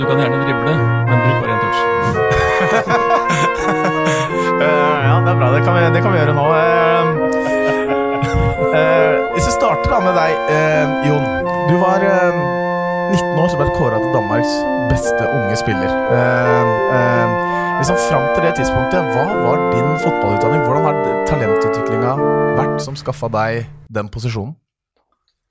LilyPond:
<<
  \new Staff \with { instrumentName = "trumpet" } { \time 4/4 \tempo 4 = 84 ais'4. c''8 cis''4 dis''4 | cis''8 c''8 cis''4 c''4 ais'4~ | ais'4 cis''4 dis''4 f''4~ | f''2 g''2 |
a''1~ | a''4 g''2 a''4~ | a''4 g''2 f''4~ | f''4 e''2 d''4 | }
  \new Staff \with { instrumentName = "horn" } { \time 4/4 f'2 ais'4 c''4 | ais'2 a'4 f'4~ | f'4 ais'4. gis'4 ais'8 | c''4 cis''2 c''4~ |
c''1 | d''2 c''2~ | c''8 d''16 e''16 d''4 c''8 ais'8 a'4 | f'4 ais'4 a'8 g'8 f'4 | }
  \new Staff \with { instrumentName = "trombone" } { \time 4/4 cis'4. dis'8 f'4 fis'4 | f'4 fis'8 dis'8 c'4 cis'4~ | cis'4 f'4 dis'4 cis'4 | c'4 f'2 e'4 |
f'1~ | f'2 e'4 f'4~ | f'2 e'4 c'4 | d'2 cis'4 a4 | }
  \new Staff \with { instrumentName = "tuba" } { \time 4/4 ais4 ais,4 ais4 a4 | ais4 dis4 f4 ais,4~ | ais,4 ais4 c'4 cis'4 | a16 ais16 a8 ais2 c'4 |
f2. f'8 e'8 | d'8 c'8 ais4 c'8 ais8 a8 g8 | f4 ais4 c'4 f4 | ais8 a8 g4 a4 d4 | }
>>